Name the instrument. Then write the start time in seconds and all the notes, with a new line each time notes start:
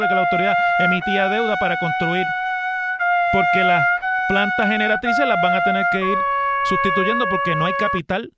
trumpet
0.00 F5
1.00 F#5
2.99 F5
4.00 F#5
5.04 F5
6.00 C#5